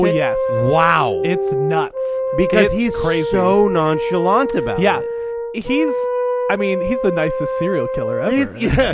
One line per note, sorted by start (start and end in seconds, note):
0.00 0.94 C5
0.96 1.90 G4
1.93 2.83 C5
2.83 5.64 A#4
5.64 6.56 B4
6.56 8.44 C5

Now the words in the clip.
Oh, tape. yes. Wow. It's nuts because It's he's crazy. so nonchalant about it. yeah. it. He's. I mean, he's the nicest serial killer ever. He's- yeah.